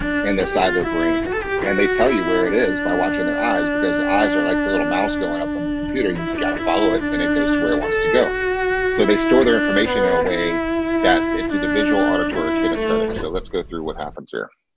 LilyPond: \new Staff \with { instrumentName = "cello" } { \time 4/4 \tempo 4 = 146 d'4 g'8 f'8 e'4 fis'16 a'16 g'8 | fis'4 e'4 d'2~ | d'1~ | d'2. e'8 d'8 |
e'4 d'2 a'4 | fis'2 e'4 d'4 | b4 e'2. | d'2 e'4 a4 | }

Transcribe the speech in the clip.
in their side of their brain, and they tell you where it is by watching their eyes because the eyes are like the little mouse going up on the computer. You got to follow it, and it goes to where it wants to go. So they store their information in a way that it's either visual, auditory, or kinesthetic. So let's go through what happens here.